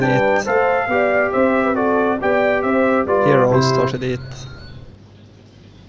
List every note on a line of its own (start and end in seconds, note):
0.00 0.46 G3
0.00 0.44 D4
0.00 0.43 B4
0.00 0.43 G5
0.43 0.88 A3
0.43 0.88 A4
0.43 0.87 C5
0.43 1.32 F5
0.88 1.31 B3
0.88 1.75 G4
0.88 1.32 D5
1.32 2.21 C4
1.32 1.64 C5
1.32 1.75 E5
1.64 1.75 B4
1.75 2.18 F#4
1.75 2.18 A4
1.75 2.19 D5
2.21 2.63 B3
2.21 3.07 G4
2.21 2.64 D5
2.21 2.62 G5
2.62 3.05 C4
2.62 3.06 C5
2.62 3.05 E5
3.05 3.48 G3
3.05 3.49 F4
3.05 3.49 B4
3.05 3.50 D5
3.49 3.94 C3
3.49 3.92 E4
3.49 3.95 G4
3.49 3.95 C5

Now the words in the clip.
dit. Heroes tar sig dit.